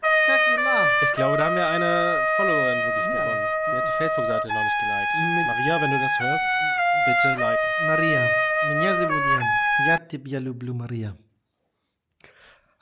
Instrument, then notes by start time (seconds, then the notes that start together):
trumpet
0.02 D#5
0.57 D5
1.16 D#5
4.48 G#5
6.20 F#5
6.78 F5
7.37 D#5
9.09 C#5
9.40 G#5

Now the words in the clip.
как дела? Ich glaube, da haben wir eine Followerin wirklich ja. gewonnen. Sie hat die Facebook-Seite noch nicht geliked. Mit Maria, wenn du das hörst, bitte liken. Maria, меня зовут Ян. Я тебя люблю, Maria.